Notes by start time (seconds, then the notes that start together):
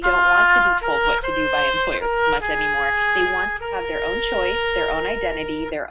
0.02 F4
0.81 A#4
1.22 C5
2.00 A#4
2.40 G#4
3.60 A#4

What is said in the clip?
don't want to be told what to do by employers as much anymore. They want to have their own choice, their own identity, their